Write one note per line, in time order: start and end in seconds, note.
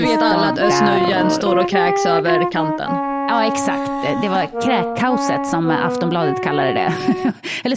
0.01 0.57 D#4
0.58 1.12 F4
1.12 1.40 D#4
1.41 1.69 F4
1.69 2.23 G4
2.23 2.51 F4
2.51 2.79 D#4
2.81 4.49 C#4
4.49 5.03 A#3
5.03 5.59 C#4
5.60 6.17 B3
6.17 7.29 F#4